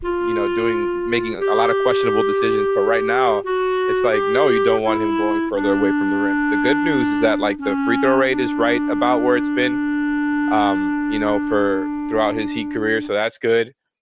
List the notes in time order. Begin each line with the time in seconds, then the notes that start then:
0.02 F4
1.38 G4
3.43 F#4
4.10 G4
4.82 E4
5.53 D4
7.58 C#4
8.29 D4